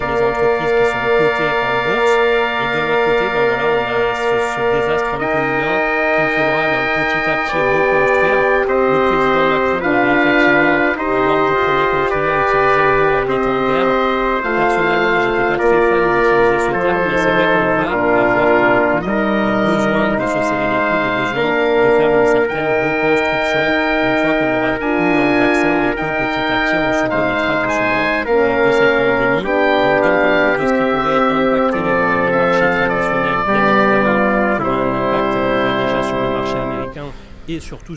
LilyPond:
<<
  \new Staff \with { instrumentName = "oboe" } { \time 4/4 \tempo 4 = 52 f''1~ | f''8 g''2. dis''8~ | dis''8 f''4 dis''4 d''4 dis''8~ | dis''8 f''4 d''4 c''4 ais'8~ |
ais'8 dis''4 f''2 g''8~ | g''4. gis''4 g''4 f''8 | gis''8 f''4 g''8 f''8 e''4 d''8 | e''16 f''16 d''4. c''2 | }
  \new Staff \with { instrumentName = "trumpet" } { \time 4/4 d''1~ | d''8 dis''2 d''4 c''8~ | c''8 b'4 c''4 b'4 c''8~ | c''4. ais'4 a'4 f'8~ |
f'8 ais'4 c''4 ais'4.~ | ais'2.~ ais'8 c''8~ | c''8 ais'4 g'2 a'8~ | a'4 g'8 f'8 e'2 | }
  \new Staff \with { instrumentName = "horn" } { \time 4/4 ais'1~ | ais'2~ ais'8 g'4.~ | g'8 f'4 g'2~ g'8~ | g'8 f'2~ f'16 dis'8. d'8~ |
d'8 dis'2 d'4 dis'8~ | dis'4. f'4 dis'4.~ | dis'8 cis'4 d'4 c'4.~ | c'4 b4 g2 | }
  \new Staff \with { instrumentName = "bassoon" } { \time 4/4 ais1~ | ais8 dis'2 b4 c'8~ | c'8 d'4 dis'8 f'8 g'4 c'8~ | c'8 a4 ais4 f4 ais,8~ |
ais,8 g4 gis4 ais4 dis8~ | dis8 dis'4 d'4 dis'4 gis8~ | gis8 ais4 b4 c'4 f8~ | f4 g4 c2 | }
>>